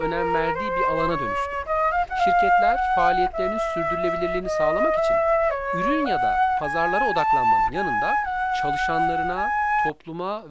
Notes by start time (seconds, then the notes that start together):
0.00 A#4
0.55 C5
1.10 C#5
1.65 D#5
1.91 F5
2.09 F#5
2.19 F5
2.73 F#5
3.33 E5
4.43 D#5
4.96 E5
5.50 C#5
6.05 F#5
6.61 G#5
7.14 A5
7.73 G#5
8.24 F#5
9.35 G#5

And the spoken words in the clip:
önem verdiği bir alana dönüştü. Şirketler faaliyetlerinin sürdürülebilirliğini sağlamak için ürün ya da pazarlara odaklanmanın yanında çalışanlarına, topluma